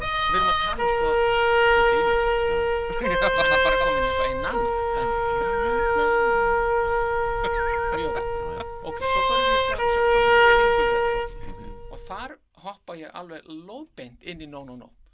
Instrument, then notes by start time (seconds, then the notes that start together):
oboe
0.00 D#5
0.78 A#4
3.02 C5
4.52 A#4
9.00 C5
9.78 A#4